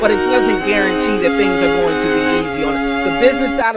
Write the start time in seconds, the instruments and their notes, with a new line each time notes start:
0.00 cello D#4, viola F#4, violin A#4 F#5
0.59 cello C4, viola D#4, violin G#4
1.21 cello C#4, viola C#4, violin F5
1.84 cello C4, viola D#4, violin F#5
2.43 cello C#4, viola C#4, violin F5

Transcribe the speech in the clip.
But it doesn't guarantee that things are going to be easy on the business side